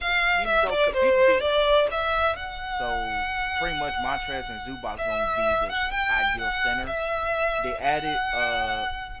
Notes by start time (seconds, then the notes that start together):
0.00 F5
0.45 E5
0.69 D5
0.93 C5
1.40 D5
1.91 E5
2.36 F#5
4.98 E5
5.69 F#5
5.90 G5
6.38 F#5
6.86 E5
7.81 F#5